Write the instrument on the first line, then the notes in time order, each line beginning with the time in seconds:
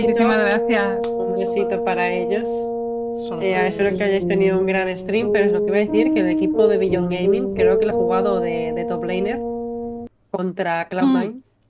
tuba
0.00 A#3
3.53 G#3
3.87 F#3
4.19 F3
4.53 F#3
5.21 G#3
5.87 D#4
6.54 A3
6.89 F3
7.22 G3
7.57 A3
7.89 A#3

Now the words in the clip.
muchísimas gracias. Un besito para ellos. Solo Eh, para espero ellos. que hayáis tenido un gran stream, pero es lo que iba a decir, que el equipo de Beyond Gaming creo que lo ha jugado de, de top laner contra Cloud9,